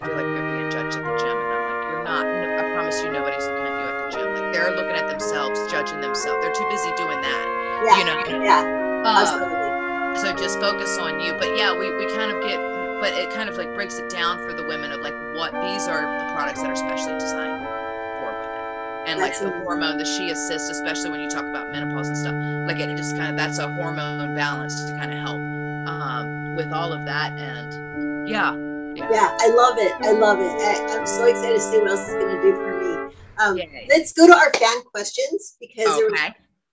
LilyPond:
<<
  \new Staff \with { instrumentName = "trumpet" } { \time 4/4 \tempo 4 = 58 dis''4 d''4 dis''4 f''4 | dis''4 c''2 cis''4 | dis''4 f''4 dis''2 | f''4 d''2 g''4~ |
g''2. fis''4~ | fis''1~ | fis''1 | a''4 fis''4 e''2 | }
  \new Staff \with { instrumentName = "trumpet" } { \time 4/4 ais'2 gis'2 | ais'4 gis'4 c''4. ais'8 | gis'8 fis'8 f'4 ais'4 c''4~ | c''4 ais'2 d''4 |
c''8 ais'8 a'2.~ | a'1~ | a'1~ | a'4 b'2 a'8 g'8 | }
  \new Staff \with { instrumentName = "trombone" } { \time 4/4 g'4 f'4 dis'4 cis'4 | dis'4. f'8 fis'4 f'4 | dis'4 cis'2 c'4~ | c'4 f'2 d'4 |
dis'4 e'2 d'4~ | d'1~ | d'1 | e'4 d'2 cis'4 | }
  \new Staff \with { instrumentName = "tuba" } { \time 4/4 dis4 ais4 c'4 cis'4 | g4 gis4 a4 ais4 | c'4 cis'4 g4 a4~ | a4 ais2 b4 |
c'4 cis'2 d'4~ | d'4 d2.~ | d2. d'4 | cis'4 b8 a8 g4 a4 | }
>>